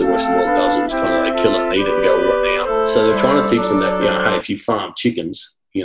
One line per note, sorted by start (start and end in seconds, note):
0.00 0.44 A3
0.00 0.44 C4
0.00 0.88 A4
0.00 0.87 F5
0.44 0.88 B3
0.44 0.88 D4
0.87 1.78 C4
0.87 1.32 E4
0.87 1.33 G4
0.87 1.75 E5
1.33 1.75 F4
1.33 1.74 A4
1.74 2.67 B3
1.74 2.63 G4
1.74 2.62 B4
1.74 2.63 D5
2.63 3.11 A3
2.63 3.53 E4
2.63 4.40 A4
2.63 3.51 C5
3.11 3.55 G3
3.55 4.40 F#3
3.55 4.40 D4
3.55 3.99 D5
3.99 4.40 C5